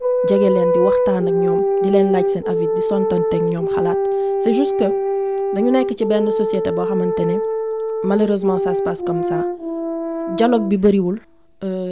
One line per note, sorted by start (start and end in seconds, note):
0.00 1.18 B4
1.18 2.38 G4
2.41 3.58 A4
3.58 5.98 G4
5.99 8.39 A4
8.39 8.98 G4
8.98 9.58 F4
9.58 10.78 E4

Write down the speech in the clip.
jege leen di waxtaan ak ñoom di leen laaj seen avis di sontante ak ñoom xalaat. C'est juste que dañu nekk ci benn société boo xamante ne malheureusement ça se passe comme ça. Dialogue bi bariwul